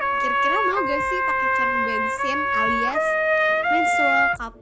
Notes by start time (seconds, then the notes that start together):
0.00 C#5
0.75 C5
2.18 C#5
2.94 D#5
3.63 F5